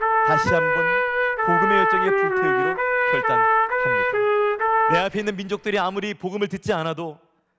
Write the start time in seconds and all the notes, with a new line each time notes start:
0.00 A4
0.45 B4
1.37 A4
2.06 G4
2.30 F#4
2.77 B4
3.23 A4
3.70 B4
4.13 G#4
4.59 A4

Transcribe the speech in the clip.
다시 한번 복음의 열정에 불태우기로 결단합니다. 내 앞에 있는 민족들이 아무리 복음을 듣지 않아도